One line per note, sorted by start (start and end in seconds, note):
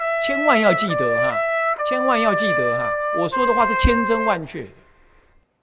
0.00 0.88 E5
0.88 1.32 D5
1.32 1.76 E5
1.78 3.31 D5
3.31 4.42 C5